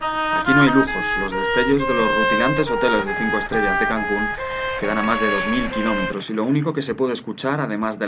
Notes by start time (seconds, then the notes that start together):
0.00 D#4
0.44 F4
0.65 D#4
0.86 G#4
1.30 A#4
1.78 C5
2.66 A#4
3.05 G#4
3.51 G4
3.94 G#4
4.38 C5
4.82 C#5
5.71 C5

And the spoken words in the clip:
Aquí no hay lujos, los destellos de los rutilantes hoteles de cinco estrellas de Cancún quedan a más de 2.000 kilómetros y lo único que se puede escuchar, además de